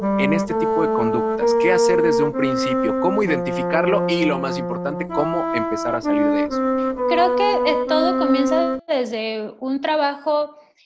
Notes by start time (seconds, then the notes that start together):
0.00 G3
0.47 A3
1.38 A#3
2.32 C4
3.23 F3
5.08 E4
6.03 D4
6.49 C4
6.95 B3
7.85 C4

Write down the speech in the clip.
en este tipo de conductas, qué hacer desde un principio, cómo identificarlo y lo más importante, cómo empezar a salir de eso. Creo que eh, todo comienza desde un trabajo